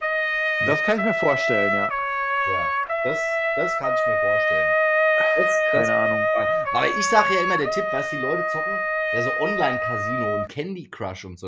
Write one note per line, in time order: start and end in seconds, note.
0.01 0.96 D#5
0.97 1.90 E5
1.90 2.85 C#5
2.88 3.82 E5
3.82 6.65 D#5
6.65 7.60 C#5
7.64 10.47 D#5